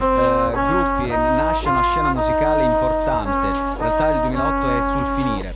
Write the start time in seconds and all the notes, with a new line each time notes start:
0.00 C4
0.54 C#4
1.09 D#4
1.65 F4
2.15 D#4
3.24 C#4
3.80 D#4
4.32 C#4